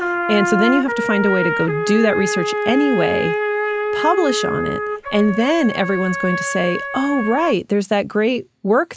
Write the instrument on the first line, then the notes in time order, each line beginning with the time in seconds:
trumpet
0.00 F4
0.87 A#4
1.67 G#4
5.04 C#5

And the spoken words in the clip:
And so then you have to find a way to go do that research anyway, publish on it, and then everyone's going to say, oh, right, there's that great work